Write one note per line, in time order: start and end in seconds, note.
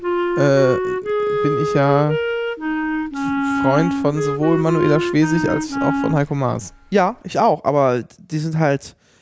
0.00 0.51 F4
0.51 1.02 F#4
1.02 2.05 G#4
2.05 2.57 A#4
2.57 3.09 D#4
3.10 4.13 C#4
4.13 4.39 G#4
4.39 4.64 F#4
4.64 5.15 F4
5.17 5.67 D#4
5.67 6.19 C#4